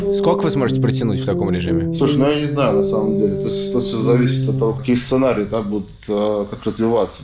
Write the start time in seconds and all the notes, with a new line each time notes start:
0.00 G3
0.65 C3
1.30 F3
1.66 E3
1.99 D3
2.69 G3
3.99 C3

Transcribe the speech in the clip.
Сколько вы сможете протянуть в таком режиме? Слушай, ну я не знаю на самом деле. То есть тут все зависит от того, какие сценарии да, будут э, как развиваться.